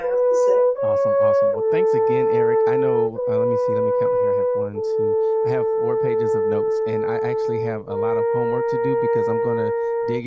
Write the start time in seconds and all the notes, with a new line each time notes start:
0.00 B4
0.75 C#5
1.53 A4
3.14 B4
4.73 A4
7.87 A#4